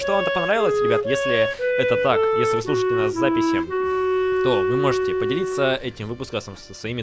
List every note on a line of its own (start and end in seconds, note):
0.00 0.52 C#5
0.55 1.03 G#4
1.03 1.55 C#5
1.58 2.10 B4
2.10 2.62 A4
2.64 3.12 F#4
3.12 3.64 E4
3.67 5.76 F#4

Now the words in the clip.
что вам это понравилось, ребят. Если это так, если вы слушаете нас в записи, то вы можете поделиться этим выпуском со своими